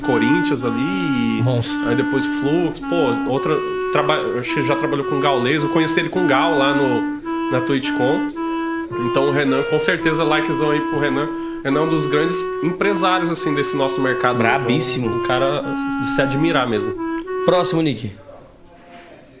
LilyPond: \new Staff \with { instrumentName = "clarinet" } { \time 4/4 \tempo 4 = 108 d'4 cis'2 d'4~ | d'4 cis'4 fis'2 | e'4 fis'4 e'4 d'4~ | d'4 e'4 d'4 e'4 |
f'4 ais'4 e'2~ | e'4 fis'2 e'4 | fis'2. f'4 | cis'2 fis'8 e'8 fis'4 | }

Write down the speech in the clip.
Corinthians ali. E Monstro. Aí depois Flux. Pô, outra. Traba, acho que já trabalhou com o Gaules. Eu conheci ele com o Gal lá no, na TwitchCon. Então o Renan, com certeza, likezão aí pro Renan. Renan é um dos grandes empresários, assim, desse nosso mercado. Brabíssimo. Um, um cara de se admirar mesmo. Próximo, Nick.